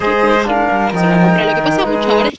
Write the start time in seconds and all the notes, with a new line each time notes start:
0.00 G#3 G#4 C5 D#5
0.45 D4 A#4 F5
0.71 G3
0.91 F3 D#4 G5
1.40 D#3
1.84 G#3 G#4 B4